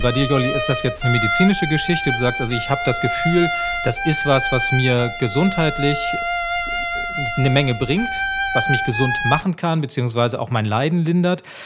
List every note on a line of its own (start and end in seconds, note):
0.00 0.97 D#5
1.01 1.49 F5
1.49 2.48 G5
2.50 3.95 F5
3.95 4.94 G5
4.97 7.95 F5
7.96 8.92 G5
8.92 9.41 G#5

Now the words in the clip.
Bei dir, Jolli, ist das jetzt eine medizinische Geschichte. Du sagst, also ich habe das Gefühl, das ist was, was mir gesundheitlich eine Menge bringt was mich gesund machen kann, beziehungsweise auch mein Leiden lindert.